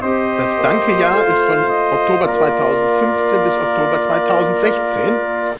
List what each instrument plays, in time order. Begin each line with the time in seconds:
0.00 tuba C4, trombone G4, trumpet C5, clarinet D#5
0.57 tuba A#3
1.11 tuba A3, trombone F4, clarinet F5
1.68 clarinet D#5
2.23 tuba A#3, trumpet A#4, clarinet D5